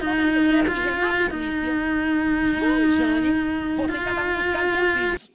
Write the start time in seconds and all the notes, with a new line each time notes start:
0.00 D#4
0.67 F4
1.30 D#4
3.88 F4